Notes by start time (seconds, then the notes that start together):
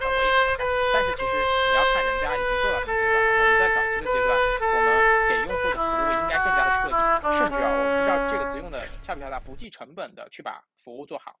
0.00 C5
0.58 B4
1.18 C5
2.28 B4
2.87 A4
4.04 B4
4.60 A4
5.49 B4
5.75 E4
6.32 F#4
6.90 E4
7.22 D4
7.49 C#4